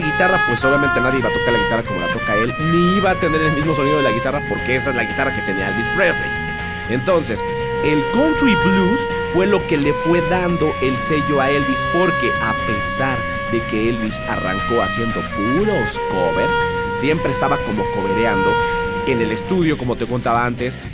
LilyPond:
\new Staff \with { instrumentName = "oboe" } { \time 4/4 \tempo 4 = 98 gis'4 f'4 ais'4 c''8 d''8 | dis''4 cis''4 c''4 gis'4~ | gis'1 | ais'1 |
b'4 cis''2.~ | cis''2. dis''4~ | dis''4 cis''8 gis'8 ais'2 | b'4 ais'2. | }